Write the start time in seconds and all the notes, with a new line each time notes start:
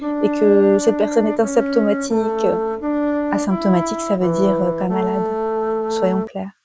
0.00 D4
1.40 C#4
2.09 A3
2.80 D4
3.49 E4
4.19 E3
4.88 A3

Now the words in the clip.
et que cette personne est asymptomatique. Asymptomatique, ça veut dire euh, pas malade. Soyons clairs.